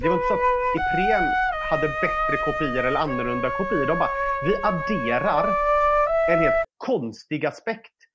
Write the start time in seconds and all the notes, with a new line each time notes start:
0.01 B4
0.76 F#5
1.51 D#5
3.06 C#5
5.33 D5
6.06 E5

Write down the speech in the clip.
Det var inte så att Ipren hade bättre kopior eller annorlunda kopior. De bara, vi adderar en helt konstig aspekt